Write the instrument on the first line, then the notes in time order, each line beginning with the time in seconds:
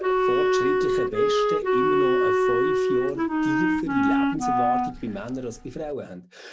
clarinet
0.00 F#4
1.11 G#4
1.62 F#4
3.15 E4
3.27 D#4
3.84 C#4
4.36 B3